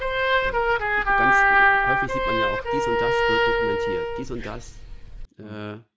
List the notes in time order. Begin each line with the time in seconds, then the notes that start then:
0.00 C5
0.52 A#4
0.79 G#4
1.05 G4
2.08 C5
2.65 A#4